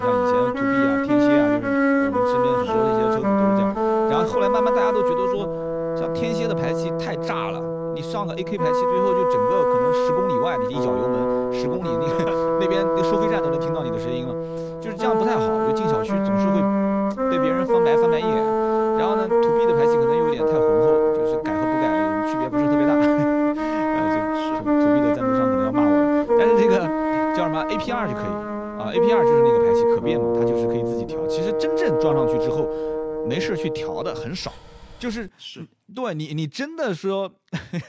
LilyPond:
\new Staff \with { instrumentName = "bassoon" } { \time 4/4 \tempo 4 = 56 b8 cis'8 d'8 cis'8 b8 a8 g8 a8 | b4 e2. | b2 b,4 e4~ | e2 a4 g4 |
c'8 ais8 a4 ais4 dis4 | dis'4 d'4 dis'4 d'8 c'8 | d'8 ais8 dis'4 gis4 ais4 | ais,4 dis2. | }